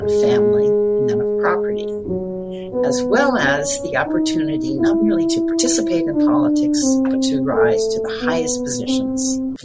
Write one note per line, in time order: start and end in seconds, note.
0.00 2.03 G#3
2.07 2.71 F#3
2.71 3.40 B3
3.42 4.05 C#4
4.05 4.74 D#4
4.78 6.13 E4
6.13 6.80 D4
6.80 7.48 C4
7.52 8.20 A3
8.20 8.86 B3
8.86 9.54 C4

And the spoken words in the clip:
of family, and then of property, as well as the opportunity not merely to participate in politics, but to rise to the highest positions of